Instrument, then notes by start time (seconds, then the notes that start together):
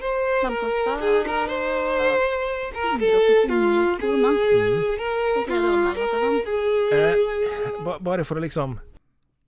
violin
0.00 C5
0.48 A#4
1.00 G#4
1.27 A#4
1.47 C5
2.74 A#4
2.99 A4
3.49 F4
4.00 G#4
4.98 A#4
5.48 F4
5.95 A#4
6.45 G#4